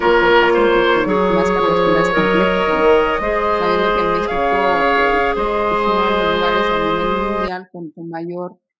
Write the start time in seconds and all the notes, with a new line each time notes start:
0.00 A#3 F4 A#4 C#5
0.54 C5
1.05 F#3 G#4 C#5
1.60 F3
2.12 F#3 A#4 D#5
2.66 D#3
3.20 G#3 G#4 C5
4.27 C#3 C#5 F5
5.35 G#3 C5 D#5